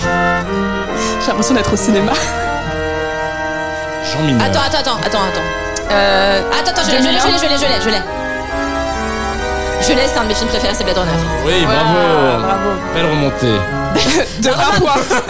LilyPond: <<
  \new Staff \with { instrumentName = "clarinet" } { \time 4/4 \tempo 4 = 136 f''4 dis''2 d''4 | dis''4 f''4 g''2~ | g''2.~ g''16 gis''8.~ | gis''4~ gis''16 f''4 fis''4.~ fis''16~ |
fis''16 f''4 fis''4 gis''4 e''8.~ | e''16 fis''2.~ fis''8.~ | fis''4 gis''4 fis''8 e''8 dis''4 | cis''4 dis''2 e''4 | }
  \new Staff \with { instrumentName = "oboe" } { \time 4/4 a'4 ais'4 c''4 ais'4~ | ais'1~ | ais'2.~ ais'16 c''8.~ | c''4~ c''16 gis'4 ais'4 gis'8.~ |
gis'4~ gis'16 a'4 gis'4.~ gis'16~ | gis'16 cis''4 b'2~ b'8.~ | b'2 a'4 gis'8 fis'8 | e'4 a'4 gis'2 | }
  \new Staff \with { instrumentName = "trombone" } { \time 4/4 c'4 g'4 f'2 | dis'4. d'8 dis'2~ | dis'1~ | dis'4~ dis'16 cis'2 dis'8.~ |
dis'16 cis'2 dis'4 e'8.~ | e'4~ e'16 dis'2~ dis'8.~ | dis'4 e'8 dis'8 cis'4 c'4 | cis'2~ cis'8 c'8 cis'4 | }
  \new Staff \with { instrumentName = "double bass" } { \time 4/4 f4 g4 a4 ais8 gis8 | g8 dis8 ais4 dis2~ | dis2.~ dis16 gis8.~ | gis4~ gis16 cis'8 b8 ais4 c'8.~ |
c'16 cis'4 fis4 c'4 cis'8.~ | cis'16 a4 b2~ b8.~ | b4 e4 fis4 gis4 | a8 gis8 fis4 gis4 cis4 | }
>>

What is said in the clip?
J'ai l'impression d'être au cinéma. Jean Mineur. Attends, attends, attends, attends, attends. Euh, Attends, attends, je l'ai, je l'ai, je l'ai, je l'ai, je l'ai, je l'ai. Je l'ai, c'est un de mes films préférés, c'est Blade Runner. Oui, bravo. Bravo. Belle remontée. De un point.